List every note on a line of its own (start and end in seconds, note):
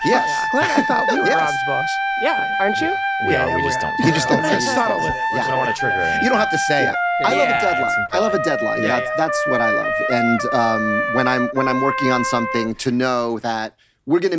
0.00 1.15 A5
1.15 3.46 G5
3.46 5.76 A5
5.78 6.92 G5
6.92 8.08 F5
8.11 9.26 D#5
9.27 9.82 D5
9.82 10.09 D#5
10.09 10.38 F5
10.38 11.53 D5
11.55 12.71 C5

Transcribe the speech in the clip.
Yes. Glenn, I thought we were Yes. Rob's boss. Yeah, aren't you? We Yeah, are. yeah, we we just are. don't. You just don't. We're subtle with it. We don't want to trigger anything. You don't have to say it. I love Yeah, a deadline. I love a deadline. Yeah, that's, that's what I love. And um, when I'm when I'm working on something, to know that we're going to